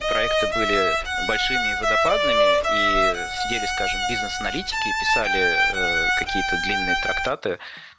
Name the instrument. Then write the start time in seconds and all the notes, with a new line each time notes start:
violin
0.00 D#5
0.51 E5
1.05 F#5
1.82 E5
2.08 D5
2.63 E5
3.14 F#5
4.71 A5
5.24 G5
5.73 F#5
6.26 G5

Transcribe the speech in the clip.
проекты были большими и водопадными, и сидели, скажем, бизнес-аналитики писали какие-то длинные трактаты,